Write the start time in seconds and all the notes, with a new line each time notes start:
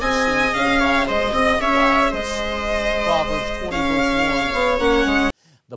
0.00 C4 G#4 D#5 G#5
0.54 C#4 F5
0.79 C#5
1.06 G#3 C5 D#5
1.31 C4 D#5
1.60 C#4 C#5 E5
2.10 G#3 C5 D#5
3.70 C#4 C#5 F5
4.53 B3
4.79 A#3 C#4 F#5
5.06 G#3